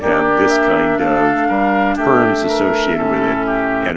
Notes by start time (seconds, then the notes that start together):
0.00 A#3 D4 G4 D5
0.49 E5
0.98 A3 A4 F5
1.48 G3 A#4
1.95 A3 G4 E5
2.48 A#4
2.94 A2 C#4 A4
3.45 G4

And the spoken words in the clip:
have this kind of terms associated with it and